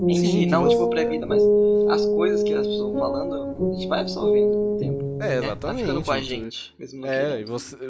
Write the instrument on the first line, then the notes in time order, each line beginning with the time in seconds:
tuba
0.00 F3
0.62 A#3
1.28 G#3
2.93 C#4
3.59 F#3
4.19 G#3
4.81 C#3